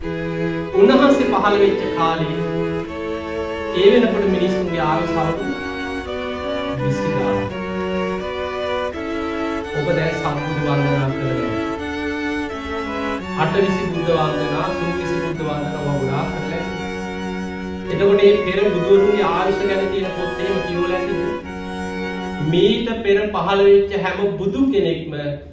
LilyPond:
<<
  \new Staff \with { instrumentName = "violin" } { \time 4/4 \tempo 4 = 84 b'1 | cis''2 d''8 e''4 fis''8~ | fis''8 d''4 b'4 cis''4 d''8~ | d''8 e''4 fis''4 g''4 e''8~ |
e''8 fis''4 e''4 a''4 gis''8~ | gis''4. fis''2~ fis''8~ | fis''4 cis''4 dis''8 f''8 fis''4 | gis''2 fis''2 | }
  \new Staff \with { instrumentName = "violin" } { \time 4/4 gis'4 fis'8 gis'8 a'4 gis'4 | a'2~ a'8 b'4 fis'8~ | fis'4. b'4 ais'4 b'8~ | b'8 a'2 b'4 a'8~ |
a'2 b'8 cis''4 d''8~ | d''8 cis''8 b'8 ais'2~ ais'8~ | ais'2 b'4 ais'4 | dis''4 cis''8 b'8 ais'2 | }
  \new Staff \with { instrumentName = "viola" } { \time 4/4 e'4 fis'4 e'8 dis'8 e'4~ | e'4. fis'4 e'4 cis'8~ | cis'8 b8 cis'8 d'4 fis'4.~ | fis'8 e'4 d'2 e'8~ |
e'8 d'4 cis'4 fis'4.~ | fis'8 f'4 cis'2~ cis'8~ | cis'4 fis'2.~ | fis'4 f'4 cis'2 | }
  \new Staff \with { instrumentName = "cello" } { \time 4/4 e4 dis4 b,4 e4 | a4 gis8 fis4 gis4 ais8~ | ais8 b4 g4 fis4 b8~ | b8 cis'4 d'4 b4 cis'8~ |
cis'8 d'4 a8 gis8 fis4 b8~ | b8 cis'4 fis2~ fis8~ | fis2 b8 cis'8 dis'8 cis'8 | b4 cis'4 fis2 | }
>>